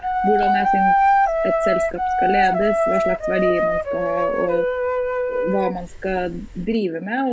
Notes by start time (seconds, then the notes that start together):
0.00 F#5
0.63 G5
1.26 E5
1.96 F#5
2.54 E5
3.19 D#5
3.84 C#5
4.48 B4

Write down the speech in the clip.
hvordan jeg syns et selskap skal ledes, hva slags verdier man skal ha og hva man skal drive med.